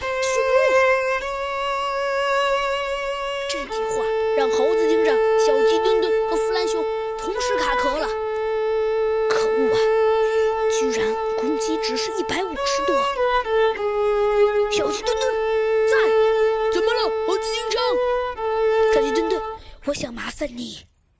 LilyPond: \new Staff \with { instrumentName = "violin" } { \time 4/4 \tempo 4 = 98 c''2 cis''2~ | cis''2 a'2~ | a'1 | b'4 a'2.~ |
a'1~ | a'8 cis''4 b'8 a'8 gis'4.~ | gis'8 a'2.~ a'8~ | a'4 b'4 a'2 | }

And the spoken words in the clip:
驯鹿！这句话让猴子警长、小鸡墩墩和弗兰熊同时卡壳了。可恶啊！居然攻击值是一百五十多！小鸡墩墩在？怎么了，猴子警长？小鸡墩墩，我想麻烦你。